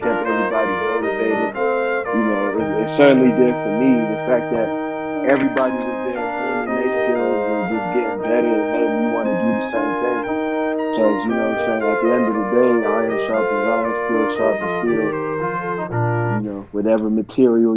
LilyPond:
<<
  \new Staff \with { instrumentName = "trumpet" } { \time 4/4 \tempo 4 = 117 ais'8 c''8 d''4 dis''4 f''4 | d''4 g''2.~ | g''2. gis''4 | f''4 dis''4 f''2 |
g''2 gis''2 | g''4 ais''4 g''4 f''8 dis''8 | d''4. dis''8 f''4 d''4 | dis''4 d''8 c''4. ais'4 | }
  \new Staff \with { instrumentName = "horn" } { \time 4/4 f'4 ais'2 c''4 | ais'1~ | ais'2. c''4 | ais'8 gis'8 g'4 c''4 ais'4~ |
ais'2 c''4 ais'4~ | ais'2 dis''4 c''4 | ais'2 c''4 ais'4~ | ais'8 a'8 ais'4. a'8 f'4 | }
  \new Staff \with { instrumentName = "trombone" } { \time 4/4 d'8 dis'8 f'4 dis'8 d'8 c'4 | f'4 dis'2.~ | dis'1 | d'4 dis'2 d'4 |
dis'2. f'4 | dis'4. f'8 g'4 f'4~ | f'4 g'4 f'2 | dis'8 f'8 g'4 f'8. dis'16 d'4 | }
  \new Staff \with { instrumentName = "tuba" } { \time 4/4 ais4. a8 g4 a4 | ais4 dis2.~ | dis4 dis'4 d'4 c'4 | ais4 c'8 ais8 gis4 ais4 |
dis'4 d'4 c'4 d'4 | dis'4. d'8 c'8 ais8 a4 | ais4 a8 g8 a4 ais8 d'8 | g8 f8 dis4 f4 ais,4 | }
>>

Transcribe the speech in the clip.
kept everybody motivated. You know, it, it certainly did for me. The fact that everybody was there honing their skills and just getting better, it made me want to do the same thing. Cause you know what I'm saying, at the end of the day, iron sharpens iron, steel sharpens steel. You know, whatever material